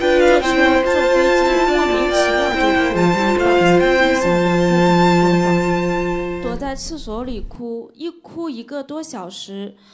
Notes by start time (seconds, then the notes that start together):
0.00 D4 F4 B4 G5
0.19 F5
0.40 C4 E4 C5 G5
0.84 F4 A5
1.46 E4
1.67 D4 D5
1.91 C4
2.09 A#3 G5
2.53 C4 E4 C5
2.75 A#3
2.94 F3 F4 A5
3.14 G3 E4
3.26 F4
3.37 A3 F5
3.60 F3
3.80 C4 G5
3.99 E4
4.20 F3 F4 A5